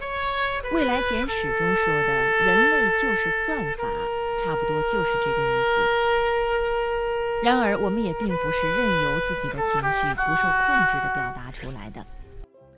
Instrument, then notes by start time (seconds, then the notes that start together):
oboe
0.00 C#5
0.63 B4
1.27 A4
3.78 A#4
8.28 B4
9.57 A4
9.82 G4
10.16 F#4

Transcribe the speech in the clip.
未来简史中说的人类就是算法。差不多就是这个意思。然而，我们也并不是任由自己的情绪不受控制的表达出来的。